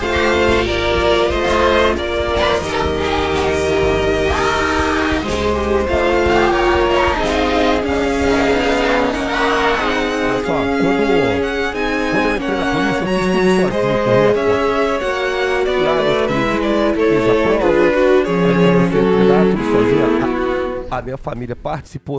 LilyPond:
<<
  \new Staff \with { instrumentName = "violin" } { \time 4/4 \tempo 4 = 92 f''4 d''4 dis''4 d''4 | dis''1~ | dis''4 f''4 cis''4 dis''4 | f''2 fis''2 |
f''4. fis''8 gis''4 fis''4 | ais''4 dis''4 e''4 fis''4 | d''4 e''8 d''8 cis''4 b'4 | cis''4 a'4 gis'4 fis'4 | }
  \new Staff \with { instrumentName = "violin" } { \time 4/4 c''4 ais'4 c''4 ais'4~ | ais'1 | c''2 ais'4 gis'4~ | gis'2 ais'4 gis'4~ |
gis'2. cis''4~ | cis''4 c''4 cis''2 | b'2 a'4 gis'8 fis'8 | gis'4 fis'4 e'2 | }
  \new Staff \with { instrumentName = "viola" } { \time 4/4 f'1 | g'1 | gis'8 g'8 f'2 dis'4 | cis'2. dis'4 |
cis'2 dis'4 cis'4 | fis'4 gis'2 fis'4~ | fis'4 e'2 f'8 fis'8 | cis'2 b2 | }
  \new Staff \with { instrumentName = "cello" } { \time 4/4 a4 ais4 a4 ais4 | dis2. dis'4 | gis4 a4 ais4 c'4 | cis'4 b4 ais4 c'4 |
cis'2 c'4 ais4 | fis4 gis4 cis'4 ais4 | b8 a8 gis4 a4 d'4 | f4 fis4 gis8 a8 b4 | }
>>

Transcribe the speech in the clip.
na vida. Eu te ofereço um dole com toda emoção. Olha só, quando, quando eu entrei na polícia, eu fiz tudo sozinho, por minha conta. Fui lá, me inscrevi, fiz a prova, aí comecei a treinar tudo sozinho. A, a minha família participou